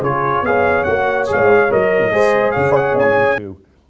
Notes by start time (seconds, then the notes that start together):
0.00 C#3 F4 G#4 C#5
0.42 B3 G#4 C#5 F5
0.83 A#3 F#4 F#5
1.26 G#3 G#4 F5
1.70 F#3 A#4 D#5
2.11 G#3 G#4 C5
2.51 C#3 C#5 F5
2.75 F#5
2.96 C#4 G#5